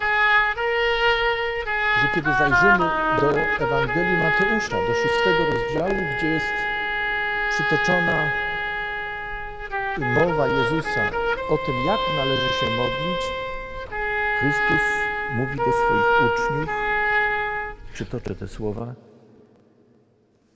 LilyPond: \new Staff \with { instrumentName = "oboe" } { \time 4/4 \tempo 4 = 108 gis'4 ais'2 gis'4 | fis'8 f'8 dis'4 gis'8 ais'8 gis'4~ | gis'8 ais'2 gis'4.~ | gis'1~ |
gis'4. g'8 gis'8 ais'4 gis'8 | ais'8 c''2.~ c''8~ | c''4 gis'2. | ais'2 gis'2 | }